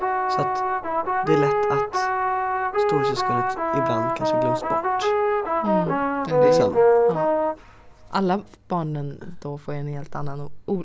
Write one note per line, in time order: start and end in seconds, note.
0.00 0.83 F#4
0.83 1.04 E4
1.05 1.26 F#4
1.26 1.89 G#4
1.92 2.73 F#4
2.73 3.15 G#4
3.16 3.56 F#4
3.56 4.19 E4
4.19 4.61 D#4
4.62 4.83 E4
4.83 5.02 F#4
5.02 5.44 G#4
5.45 5.65 E4
5.65 5.86 D#4
5.88 6.28 C#4
6.28 6.70 B3
6.73 7.14 A#3
7.14 7.56 D#4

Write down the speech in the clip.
Så att det är lätt att storasyskonet ibland kanske glöms bort. Mm. Ja, det Liksom. Ja. Alla barnen då får en helt annan,